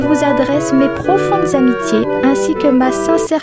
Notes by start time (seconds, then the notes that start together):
0.00 B2 D4 B4
0.50 C#3 E4 C#5
0.76 A#4
1.01 D3 F#4 B4 D5
1.26 E3
1.51 F#3 A#4 C#5
1.80 E4
2.01 G3 D4 B4
2.28 G3
2.52 F#3 B3 A4
2.78 G3 E4 G4
3.05 A3